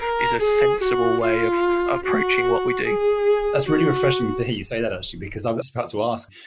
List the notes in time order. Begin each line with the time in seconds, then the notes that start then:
0.00 A#4
0.40 G#4
0.80 F#4
1.21 F4
2.03 F#4
2.84 G#4
3.65 F#4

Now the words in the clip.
is a sensible way of approaching what we do. That's really refreshing to hear you say that actually, because I was about to ask